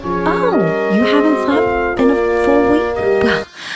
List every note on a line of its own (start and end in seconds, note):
0.00 0.51 F3
0.00 0.98 C#4
0.00 0.51 G#4
0.00 0.51 C#5
0.51 0.99 G3
0.51 1.00 A#4
0.51 1.49 D#5
0.98 1.48 G#3
0.98 1.96 C4
0.98 1.25 G#4
1.26 1.51 F#4
1.50 1.96 A3
1.50 2.94 F4
1.50 1.96 F5
1.96 2.94 A#3
1.96 3.44 A#3
1.96 2.95 D5
2.94 3.44 G3
2.94 3.43 G4
2.94 3.44 D#5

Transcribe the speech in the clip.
Oh, you haven't slept in a full week? Well,